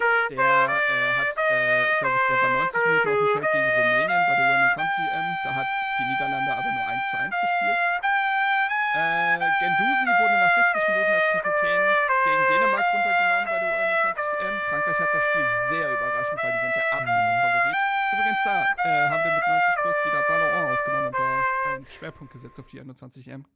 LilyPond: \new Staff \with { instrumentName = "trumpet" } { \time 4/4 \tempo 4 = 88 ais'8 c''8 d''4 dis''4 c''4 | ais'8 gis'8 dis''4 f''4 g''4~ | g''2~ g''8. f''4 g''16~ | g''8. gis''4 g''4 f''4 dis''16~ |
dis''8. d''4 c''4 f''4 e''16~ | e''8. d''2.~ d''16 | e''4 f''4 g''4. f''8 | e''8 f''8 d''2 c''4 | }